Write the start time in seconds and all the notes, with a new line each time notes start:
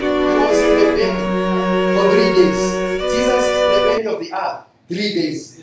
0.00 B3 D4 F#4 D5
0.48 E4 G#4
0.98 F#3 F#4 A#4 C#5
2.98 B3 B4 D5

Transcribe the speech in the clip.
He was in the belly for three days. Yes. Jesus is in the belly of the earth three days.